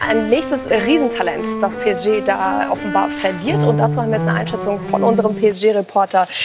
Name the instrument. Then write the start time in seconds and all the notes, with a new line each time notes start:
double bass
0.01 D4
0.34 C4
0.70 A#3
1.38 A3
1.72 B3
2.07 C4
2.40 C#4
2.76 D4
3.48 D3
4.13 E3
4.49 F#3
4.83 G3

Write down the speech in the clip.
Ein nächstes Riesentalent, das PSG da offenbar verliert. Und dazu haben wir jetzt eine Einschätzung von unserem PSG-Reporter